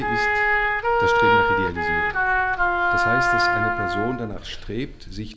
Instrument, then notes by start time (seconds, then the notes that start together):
oboe
0.00 G#4
0.83 A#4
1.75 G#4
2.13 F#4
2.57 F4